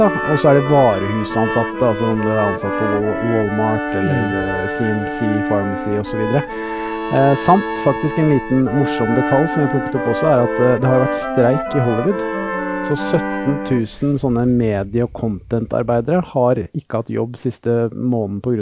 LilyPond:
<<
  \new Staff \with { instrumentName = "flute" } { \time 4/4 \tempo 4 = 139 d''2. cis''4 | b'4 cis''4 d''4 e''4 | fis''1~ | fis''2 gis''4 a''4~ |
a''1 | fis''2. d''4 | c''4 d''4 e''4. d''8 | c''2 b'2 | }
  \new Staff \with { instrumentName = "oboe" } { \time 4/4 a'4 b'2 a'4 | b'4 a'4 gis'4 a'4~ | a'1~ | a'2 b'4 cis''4~ |
cis''1 | a'2. g'4 | a'4 g'4. a'8 b'4 | a'2 g'2 | }
  \new Staff \with { instrumentName = "clarinet" } { \time 4/4 fis'2 e'2~ | e'2 d'4 e'4 | d'1~ | d'2. e'4~ |
e'1 | d'1 | e'4 d'4 c'4 b4 | e'4 d'2. | }
  \new Staff \with { instrumentName = "bassoon" } { \time 4/4 d'8 cis'8 b8 a8 gis4 a4 | gis4 a4 b4 cis'4 | d'2 d2 | d'4 c'4 b4 a4~ |
a1 | d4 d'4 c'4 b4 | a4 b4 c'4 gis4 | a8 g8 fis4 g2 | }
>>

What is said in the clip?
da. Og så er det varehusansatte, altså om du er ansatt på Walmart eller eh, CMC Pharmacy osv. Eh, samt faktisk en liten morsom detalj som jeg plukket opp også, er at eh, det har vært streik i Hollywood. Så 17 000 sånne medie- og content-arbeidere har ikke hatt jobb siste måneden pga.